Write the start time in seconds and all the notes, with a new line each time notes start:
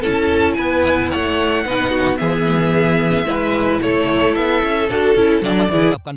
0.00 C#4 E4 A4 A5
0.53 B3 B4 G#5
1.10 A3 C#5 F#5
1.64 B3 D#4 B4
1.90 F#4
2.17 E3 B3 G#4 E5
3.24 G#3 E4 B4
3.81 A3 A4 C#5
4.34 B3 E5
4.63 C#4
4.89 D4 F#4 A4
5.15 C#4 E4
5.41 F#3 D4 D5
5.69 E3 E4 G#4